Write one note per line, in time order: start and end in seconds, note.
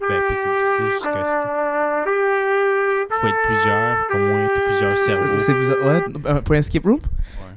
0.00 1.02 G4
1.04 2.06 D4
2.06 3.07 G4
3.10 4.09 A4
4.09 6.12 G4